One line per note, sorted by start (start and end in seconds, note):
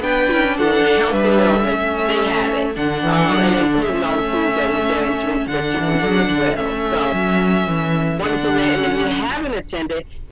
0.00 0.27 B3
0.00 1.63 D4
0.00 0.57 B4
0.00 0.57 G5
0.32 0.58 C#4
0.58 1.12 D4
0.58 1.10 A4
0.58 1.12 F#5
1.10 1.66 G3
1.10 1.64 B4
1.10 2.75 E5
1.63 2.76 A3
1.63 2.72 C#4
1.63 9.27 A4
2.75 3.02 D3
2.75 3.85 D4
2.75 3.83 F#5
3.02 3.28 E3
3.28 3.56 F#3
3.59 3.85 D3
3.83 5.46 A3
3.83 5.49 C#4
3.83 5.47 E5
5.46 5.73 D3
5.46 6.55 D4
5.46 6.56 F#5
5.78 6.03 E3
6.03 6.29 F#3
6.29 6.56 D3
6.55 7.11 A3
6.55 8.18 C#4
6.55 8.20 E5
7.13 7.66 F#3
7.66 8.19 E3
8.19 9.28 D3
8.19 8.76 D4
8.19 9.31 F#5
8.76 9.30 C#4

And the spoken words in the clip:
to to healthy wellness. They have it, um, and including all the food that was there and drinks that you can do as well. So wonderful event. And if you haven't attended,